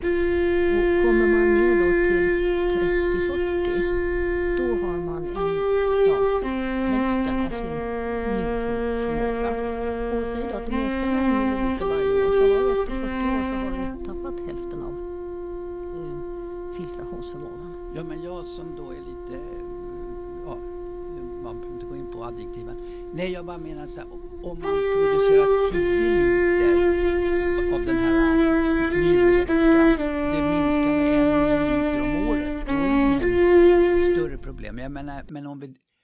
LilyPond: \new Staff \with { instrumentName = "viola" } { \time 4/4 \tempo 4 = 56 f'1~ | f'4 g'4 c'4 ais4~ | ais2 c'4 g'4 | c'4 f'2.~ |
f'1~ | f'2. g'4 | f'2 e'4 f'8 e'8 | d'2~ d'8 cis'8 f'4 | }